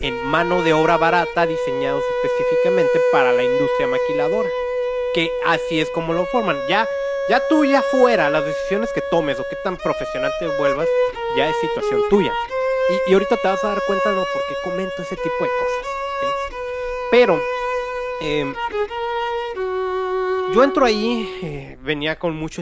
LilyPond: \new Staff \with { instrumentName = "violin" } { \time 4/4 \tempo 4 = 89 ais'2 b'2~ | b'1~ | b'4 cis''2.~ | cis''2~ cis''8 dis''4 cis''8 |
b'8 ais'4 gis'8 ais'8 c''4 cis''8~ | cis''2~ cis''8 b'4 cis''8~ | cis''8 b'2. ais'16 gis'16 | ais'4 fis'2. | }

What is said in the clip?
en mano de obra barata diseñados específicamente para la industria maquiladora. Que así es como lo forman. Ya, ya tú ya fuera, las decisiones que tomes o qué tan profesional te vuelvas, ya es situación tuya. Y, ahorita te vas a dar cuenta, ¿no? Por qué comento ese tipo de cosas. ¿ok? Pero, em, yo entro ahí, eh, venía con mucho